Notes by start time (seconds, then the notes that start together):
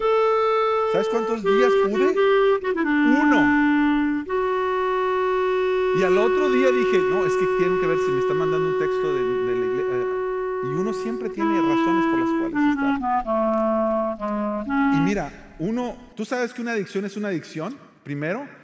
0.00 A4
1.42 G4
1.91 F#4
2.13 G4
2.61 F#4
2.74 E4
2.83 D4
4.26 F#4
11.36 E4
12.51 D4
12.74 C#4
12.99 B3
13.23 A3
14.16 G#3
14.65 C#4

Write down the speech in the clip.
¿Sabes cuántos días pude? Uno. Y al otro día dije, no, es que tienen que ver si me está mandando un texto de, de la iglesia eh, y uno siempre tiene razones por las cuales estar. Y mira, uno, tú sabes que una adicción es una adicción, primero,